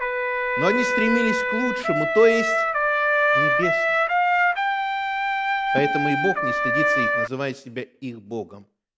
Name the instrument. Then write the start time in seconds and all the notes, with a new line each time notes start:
trumpet
0.00 B4
1.83 E5
2.74 D5
3.62 E5
4.08 F5
4.55 G5
6.35 D5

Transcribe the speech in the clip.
Но они стремились к лучшему, то есть к небесному. Поэтому и Бог не стыдится их, называя себя их Богом,